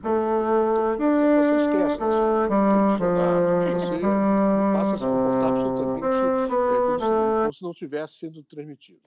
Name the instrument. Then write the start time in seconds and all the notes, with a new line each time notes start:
bassoon
0.03 A3
0.98 D4
2.00 A3
2.49 G3
2.98 F3
4.01 G3
4.98 C3
6.00 C4
6.48 B3
7.00 A3